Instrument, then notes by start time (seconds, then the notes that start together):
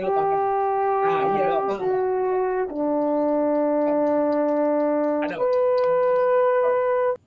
horn
0.01 G4
1.79 F#4
2.69 D4
5.36 B4